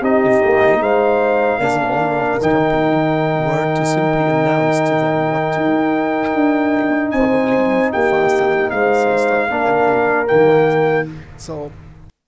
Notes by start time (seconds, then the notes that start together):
0.00 C4 D#4 G4 D#5
0.43 A#3
0.80 G#3 C5 F5
1.58 A#3 D4 A#4
2.41 D#3 D#4 G5
5.55 D#4
6.34 D4
7.11 C4 C5 G#5
7.92 A#3 G4 G5
8.70 G#3 C5 F5
9.48 A#3 D4 A#4
10.26 D#3 A#3 G5